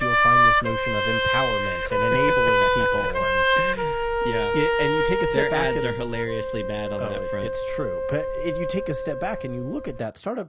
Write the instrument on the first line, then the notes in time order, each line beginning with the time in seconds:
oboe
0.00 D5
0.64 C5
1.90 B4
3.13 C5
3.77 A#4
6.26 C5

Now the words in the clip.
You'll find this notion of empowerment and enabling people and. Yeah, and you take a step Their back. ads and, are hilariously bad on oh, that front. It's true, but if you take a step back and you look at that startup